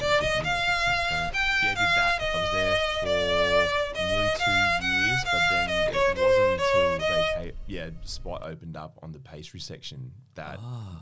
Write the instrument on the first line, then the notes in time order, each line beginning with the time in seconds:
violin
0.00 D5
0.21 D#5
0.43 F5
1.33 G5
1.75 F5
2.19 D#5
3.05 D5
3.94 D#5
4.38 F5
4.80 F#5
5.25 F5
5.67 D#5
5.93 C#5
6.16 C5
6.58 C#5
6.99 D#5